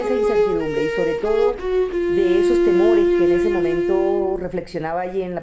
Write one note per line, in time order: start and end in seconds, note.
0.00 0.60 G#4
0.60 1.22 A#4
1.24 1.55 G#4
1.59 1.90 F#4
1.91 4.41 F4